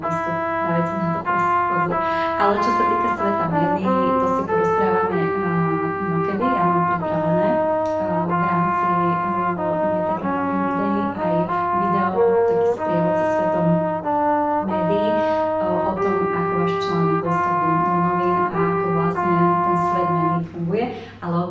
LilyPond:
\new Staff \with { instrumentName = "trombone" } { \time 4/4 \tempo 4 = 94 e'2 f'4 e'4 | f'4 e'8 d'8 c'4 a'4 | g'2 f'4 dis'4~ | dis'4 f'2 dis'4 |
cis'4. dis'8 f'4 ais4 | dis'2 d'4 dis'4~ | dis'4 g'2 f'4~ | f'4 g'4 f'2 | }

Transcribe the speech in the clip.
výstup. Dávajte na to prosím pozor. Ale čo sa týka sveta médií, to si porozprávame uh, inokedy. Ja mám pripravené v rámci uh, metagramových videí aj video, taký sprievod so svetom médií o tom, ako váš článok dostať do, do novín a ako vlastne ten svet médií funguje, ale o